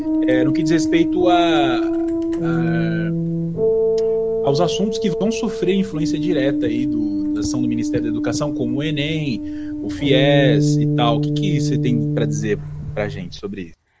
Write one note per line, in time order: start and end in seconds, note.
0.00 1.18 D#4
1.19 2.37 E4
2.37 3.55 E3
3.57 5.91 A3
5.91 10.03 D4
10.03 12.39 D3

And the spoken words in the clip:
é, no que diz respeito a, a, aos assuntos que vão sofrer influência direta aí do, da ação do Ministério da Educação, como o Enem, o FIES e tal. O que, que você tem para dizer para gente sobre isso?